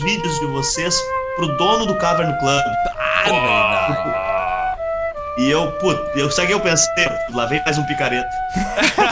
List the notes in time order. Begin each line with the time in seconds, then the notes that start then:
0.00 A#4
0.74 C5
1.46 D5
1.84 D#5
2.20 F5
2.94 D#5
3.66 E5
4.38 F#5
4.76 E5
5.13 D5
6.56 E5
7.30 F#5